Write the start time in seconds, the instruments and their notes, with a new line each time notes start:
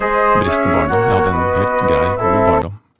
0.00 bassoon G#3, trombone G#4, flute C5 D#5
0.42 bassoon C#4, flute C#5 E5
0.87 bassoon A#3, trombone F#4, flute F#5
1.30 bassoon B3, flute B4 D#5
2.16 bassoon C4, trombone E4, flute A4 E5